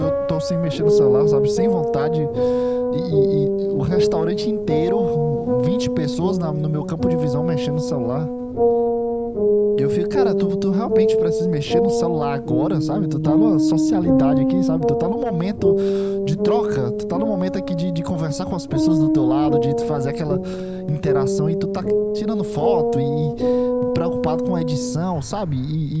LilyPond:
\new Staff \with { instrumentName = "tuba" } { \time 4/4 \tempo 4 = 77 cis'4 gis4 ais4 b4 | g4 gis4 ais4 b4 | fis4 b2 ais4 | gis4 g4 a4 ais4 |
dis4 dis'4 c'4 ais4 | g4 gis4 cis'2 | dis'4 ais4 fis4 g4 | gis4 ais4 b2 | }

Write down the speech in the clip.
eu tô sem mexer no celular, sabe? Sem vontade. E, e- o restaurante inteiro, 20 pessoas na- no meu campo de visão mexendo no celular. E eu fico, cara, tu, tu realmente precisa mexer no celular agora, sabe? Tu tá numa socialidade aqui, sabe? Tu tá no momento de troca, tu tá no momento aqui de, de conversar com as pessoas do teu lado, de fazer aquela interação e tu tá tirando foto e preocupado com a edição, sabe? E,